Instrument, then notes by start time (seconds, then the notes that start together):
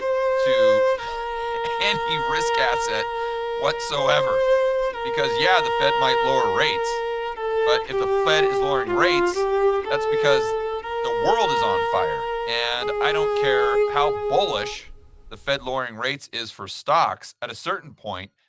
violin
0.00 C5
0.97 A#4
3.95 C5
4.93 A#4
7.35 A4
7.91 G4
8.87 F4
9.34 G4
9.84 A4
10.82 A#4
12.78 G#4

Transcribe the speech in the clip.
to any risk asset whatsoever. Because yeah, the Fed might lower rates, but if the Fed is lowering rates, that's because the world is on fire. And I don't care how bullish the Fed lowering rates is for stocks, at a certain point,